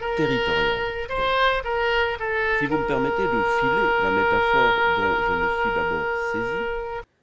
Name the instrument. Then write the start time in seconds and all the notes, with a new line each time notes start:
oboe
0.00 A#4
1.09 C5
1.64 A#4
2.19 A4
2.70 A#4